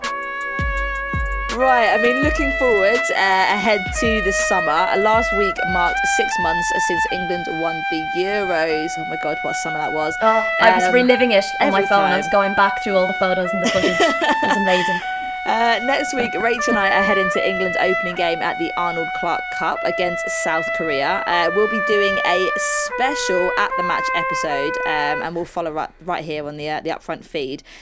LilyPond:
\new Staff \with { instrumentName = "trumpet" } { \time 4/4 \tempo 4 = 76 cis''2 dis''4 e''4 | fis''4 dis''4 e''4 fis''8 g''8 | a''4 g''2 fis''4~ | fis''4 e''8 fis''8 g''2 |
fis''4 e''4 a''4 fis''4~ | fis''4 d''4 e''4 fis''4~ | fis''4 e''2 d''4~ | d''4 b'4 c''4 b'4 | }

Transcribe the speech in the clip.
Right, I mean, looking forward uh, ahead to the summer. Last week marked six months since England won the Euros. Oh my God, what summer that was! Oh, I was um, reliving it on my phone. Time. I was going back through all the photos and the footage. it was amazing. Uh, next week, Rachel and I are heading to England's opening game at the Arnold Clark Cup against South Korea. Uh, we'll be doing a special at the match episode, um, and we'll follow right, right here on the uh, the upfront feed.